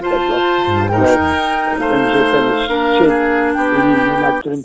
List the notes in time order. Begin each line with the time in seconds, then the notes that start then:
0.00 F4 C5 A5
0.87 D#4 A#4 G5
1.78 A3 C5 F5
2.67 A#3 D4 A#4
3.08 G#4
3.53 B3 G4 G5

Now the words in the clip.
tego, No bo właśnie. e, będzie ten szczyt unijny, na którym